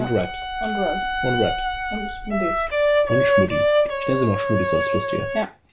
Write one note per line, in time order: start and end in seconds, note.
0.00 2.30 F#5
2.30 2.69 E5
2.71 3.08 D5
3.08 3.47 C#5
3.49 3.88 D5
3.89 5.44 C#5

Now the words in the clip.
und Wraps Und Rice. und Wraps Und Smoothies. und Schmuddis. Ich nenne sie mal Schmuddis, weil das lustig ist. Ja,